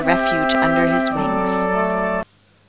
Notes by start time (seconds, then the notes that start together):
0.00 C4 G4 E5
1.11 F#3 A4 D5
1.72 A3